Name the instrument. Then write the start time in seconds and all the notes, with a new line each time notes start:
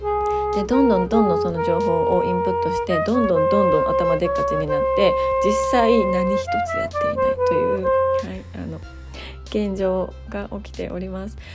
saxophone
0.00 G#4
0.68 A#4
1.07 G#4
1.54 A#4
2.87 D#5
3.10 C#5
3.32 C5
4.20 C#5
4.67 C5
6.45 F5
6.66 E5
6.92 D5
7.14 C5
7.35 B4
7.81 C5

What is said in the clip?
でどんどんどんどんその情報をインプットしてどんどんどんどん頭でっかちになって実際何一つやっていないという、はい、あの現状が起きております。